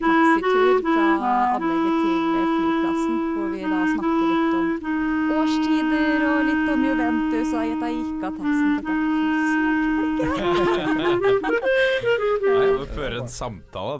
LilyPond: \new Staff \with { instrumentName = "clarinet" } { \time 4/4 \tempo 4 = 150 e'4 fis'4 e'4 b4 | e'1~ | e'4 dis'4 e'2 | dis'1~ |
dis'1~ | dis'4 d'4 dis'2~ | dis'2 f'4 dis'8 f'8 | g'8 dis'16 ais'16 c''4 ais'8 gis'8 g'4 | }